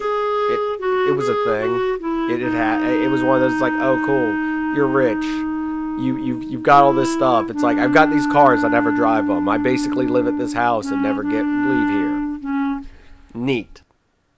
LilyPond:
\new Staff \with { instrumentName = "clarinet" } { \time 4/4 \tempo 4 = 150 gis'2 fis'4 gis'4 | fis'4 e'4 dis'2~ | dis'1~ | dis'1~ |
dis'8. e'2 d'4~ d'16~ | d'1~ | d'2. cis'4 | d'2. cis'4 | }